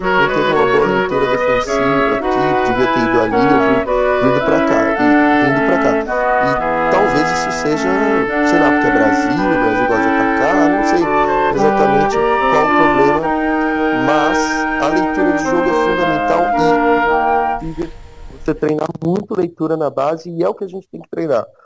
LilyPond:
<<
  \new Staff \with { instrumentName = "flute" } { \time 4/4 \tempo 4 = 109 cis''2 dis''4 e''4 | fis''4 gis''4 fis''8 e''8 d''4 | e''4 fis''4 e''4 dis''4 | e''2. fis''4~ |
fis''4 g''2 fis''8 g''8 | a''4 g''4 ais''4 a''4 | g''1~ | g''4 f''2 g''4 | }
  \new Staff \with { instrumentName = "oboe" } { \time 4/4 ais'8 b'8 cis''8 ais'8 b'8 dis''8 cis''4 | b'2 cis''4 b'4~ | b'8 a'2~ a'8 fis'4 | gis'2 a'2~ |
a'4 b'4 a'2 | d''8 c''8 b'4 d''2 | ais'1 | c''2 ais'2 | }
  \new Staff \with { instrumentName = "clarinet" } { \time 4/4 fis'2~ fis'8 b'8 gis'4 | fis'4 e'4 cis'4 fis'4 | e'4 d'4 cis'4 b4~ | b2 cis'4 d'4~ |
d'2 e'4 d'8 e'8 | fis'4 g'2 f'4 | dis'1~ | dis'2 d'4 ais4 | }
  \new Staff \with { instrumentName = "bassoon" } { \time 4/4 fis8 gis8 ais8 fis8 b4 cis'4 | dis'4 e'4 ais4 b4 | cis'4 d'4 a4 b4 | e2 a4 d'4 |
cis'4 b4 cis'4 d'4 | d4 g4 ais8 c'8 d'4 | dis'4 dis2 dis'8 d'8 | c'8 ais8 gis4 ais4 dis4 | }
>>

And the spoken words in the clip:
não teve uma boa leitura defensiva aqui, devia ter ido ali, eu vi vindo para cá e vindo para cá. E Talvez isso seja, sei lá, porque é Brasil, o Brasil gosta de atacar, não sei exatamente qual o problema, mas a leitura de jogo é fundamental e você treinar muito leitura na base e é o que a gente tem que treinar.